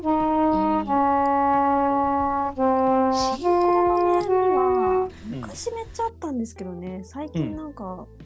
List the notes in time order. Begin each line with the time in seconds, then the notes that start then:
0.00 D#4
0.83 C#4
2.53 C4
3.38 F4
4.23 F#4